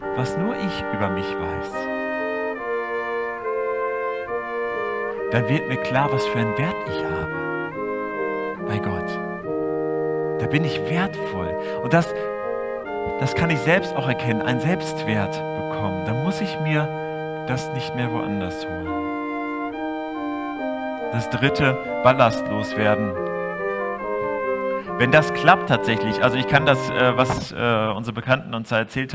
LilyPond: <<
  \new Staff \with { instrumentName = "trumpet" } { \time 4/4 \tempo 4 = 70 ais'2 dis''4 d''4 | c''4 d''4 dis''4 c''4 | ais'4 c''4 d''4 dis''4~ | dis''2. f''4 |
g''1~ | g''2 f''4 g''4~ | g''4 f''4 dis''4 d''4 | c''4 d''4 b'4 c''4 | }
  \new Staff \with { instrumentName = "horn" } { \time 4/4 g'2~ g'8 a'8 ais'4 | c''4 ais'2 gis'4 | g'8 f'8 dis'4 f'4 g'4~ | g'4 ais'4 c''4 ais'4~ |
ais'1~ | ais'1 | dis''4. d''4 c''4 b'8 | c''4 gis'4 g'2 | }
  \new Staff \with { instrumentName = "trombone" } { \time 4/4 d'2 dis'4 f'4~ | f'2 dis'2~ | dis'8 cis'8 c'8 ais8 gis4 ais4~ | ais4 dis'4 gis'4 d'4 |
dis'1~ | dis'2 f'4 dis'8 f'8 | dis'8 d'8 c'8 d'8 dis'8 g'8 gis'8 g'16 f'16 | dis'16 d'16 c'8 f'4 d'4 dis'4 | }
  \new Staff \with { instrumentName = "tuba" } { \time 4/4 g2 c'4 ais4 | a4 ais8 gis8 g4 gis4 | dis4 gis8 g8 f4 dis4~ | dis4 g4 gis8 ais8 gis8 g8 |
f8 dis2.~ dis8~ | dis4 dis'4 d'4 dis'8 d'8 | c'8 ais8 a8 b8 c'4 f8 g8 | gis8 g8 f4 g4 c4 | }
>>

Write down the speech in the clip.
was nur ich über mich weiß, dann wird mir klar, was für einen Wert ich habe bei Gott. Da bin ich wertvoll. Und das, das kann ich selbst auch erkennen, einen Selbstwert bekommen. Da muss ich mir das nicht mehr woanders holen. Das dritte, ballastlos werden. Wenn das klappt tatsächlich, also ich kann das, äh, was äh, unsere Bekannten uns erzählt